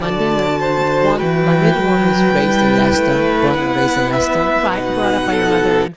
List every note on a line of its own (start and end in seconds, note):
0.00 1.19 D3
0.00 2.36 F#4
0.00 0.59 D5
0.00 1.18 A5
0.60 1.17 C5
1.17 1.77 E3
1.17 5.28 B4
1.17 3.53 G5
1.77 2.35 F#3
2.35 2.94 G3
2.35 4.71 E4
2.96 3.54 A3
3.54 4.70 B3
3.54 4.12 F#5
4.12 4.71 E5
4.70 5.88 B2
4.70 5.88 D#4
4.70 5.88 F#5
5.30 5.88 A4